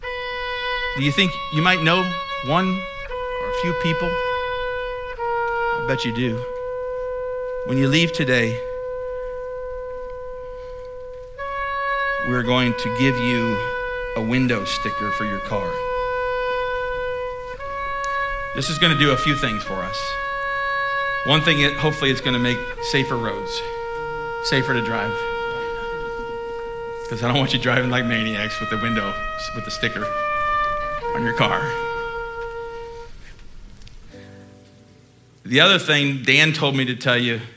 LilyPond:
\new Staff \with { instrumentName = "oboe" } { \time 4/4 \tempo 4 = 58 b'4 cis''2 b'4~ | b'4 ais'4 b'2~ | b'2. cis''4 | b'2 cis''4 b'4~ |
b'4 cis''4 dis''4 cis''4~ | cis''4. b'8 ais'2~ | ais'2. dis''4~ | dis''4 d''4 ais'2 | }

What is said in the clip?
Do you think you might know one or a few people? I bet you do. When you leave today, we're going to give you a window sticker for your car. This is going to do a few things for us. One thing, hopefully, it's going to make safer roads, mm-hmm. safer to drive. Because I don't want you driving like maniacs with the window, with the sticker on your car. The other thing Dan told me to tell you